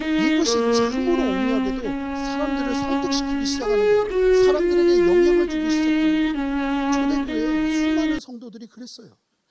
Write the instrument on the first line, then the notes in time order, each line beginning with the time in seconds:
viola
0.00 D#4
0.45 A#3
0.90 C4
1.83 C#4
3.61 G#4
4.10 F#4
4.57 F4
5.48 D#4
6.34 C#4
7.28 D#4